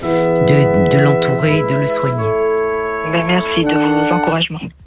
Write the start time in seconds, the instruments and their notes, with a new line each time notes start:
0.00 tuba E3, trombone B3, horn G#4, trumpet E5
1.44 tuba G#3, trombone E4, horn B4
2.17 tuba A3, horn A4, trumpet C#5
3.61 tuba D4, trombone D4, trumpet F#5